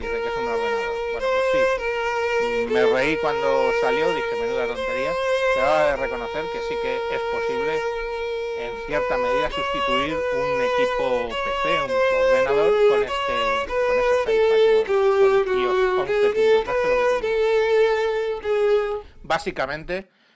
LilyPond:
\new Staff \with { instrumentName = "violin" } { \time 4/4 \tempo 4 = 101 ais'2 c''4 ais'4~ | ais'8 a'8 ais'2. | c''2 ais'2~ | ais'2. b'4 |
cis''4 b'2 cis''4 | c''4 gis'4 cis''4 b'4 | a'4 g'4 fis'4 gis'8 a'8 | b'4 a'2 gis'4 | }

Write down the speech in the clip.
Y dice que es un ordenador. Bueno, pues sí, me reí cuando salió, dije menuda tontería, pero ahora de reconocer que sí que es posible en cierta medida sustituir un equipo PC, un ordenador con este con esos iPad nuevos, con iOS 11.3 que es lo que he tenido. Básicamente